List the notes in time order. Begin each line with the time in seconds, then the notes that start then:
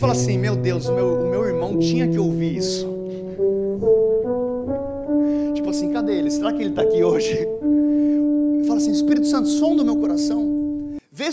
0.00 B2
0.83 B3
1.70 E3
2.54 F#3
3.36 G3
3.81 A3
4.24 B3
4.67 C#4
5.06 D4
6.76 A3
7.61 D4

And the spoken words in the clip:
falar assim, meu Deus, o meu, o meu irmão tinha que ouvir isso. Tipo assim, cadê ele? Será que ele está aqui hoje? Fala assim, Espírito Santo, som do meu coração. Vê